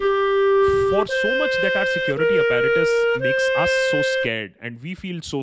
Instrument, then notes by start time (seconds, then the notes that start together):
clarinet
0.00 G4
1.08 C5
2.16 A#4
3.19 C5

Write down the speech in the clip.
for so much that our security apparatus makes us so scared, and we feel so